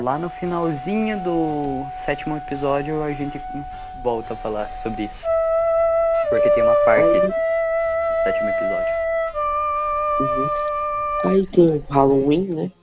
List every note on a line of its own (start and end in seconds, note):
0.00 5.17 F#5
5.22 6.24 E5
6.24 7.27 D5
7.27 9.32 E5
9.32 11.39 D5